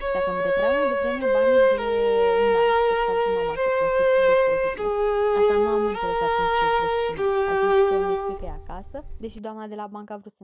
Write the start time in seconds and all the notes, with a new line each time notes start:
0.00 C#5
1.21 C5
1.77 A#4
3.55 C5
4.77 G#4
5.94 A#4
7.17 G4